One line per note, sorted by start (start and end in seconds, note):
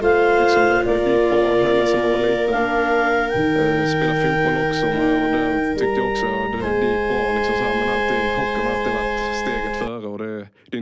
0.00 0.82 A3
0.00 2.47 F4
0.00 0.83 C5
0.00 0.84 F5
0.85 3.32 A#3
0.85 6.59 A#4
0.85 2.49 D5
2.50 3.31 D4
2.50 3.29 F5
3.29 4.93 D#3
3.29 9.88 D#4
3.29 5.75 G5
4.93 5.75 D#4
5.75 6.57 G3
5.75 6.61 A#5
6.59 9.88 G#3
6.59 9.88 C5
6.59 9.88 G#5